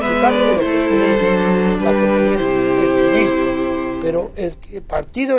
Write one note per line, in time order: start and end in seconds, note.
0.00 0.61 G#3
0.00 0.56 B3
0.00 0.59 B4
0.00 0.29 E5
0.29 0.58 D5
0.56 0.89 A3
0.56 1.15 E4
0.56 1.77 C5
0.65 1.80 A4
0.89 1.19 G3
1.19 1.78 F#3
1.19 2.37 D4
1.78 2.37 G3
1.78 4.18 G4
1.78 2.36 B4
2.36 4.20 C3
2.36 4.16 E4
2.36 4.14 C5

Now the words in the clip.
citar el oportunismo, la conveniencia, el cinismo, pero el partido